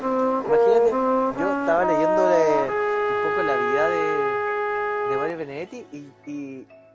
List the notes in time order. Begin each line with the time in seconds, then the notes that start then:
0.00 C4
0.46 A#3
0.89 C4
1.34 C#4
1.78 D#4
2.67 G#4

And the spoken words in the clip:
Imagínate, yo estaba leyéndole un poco la vida de, de Mario Benedetti y, y,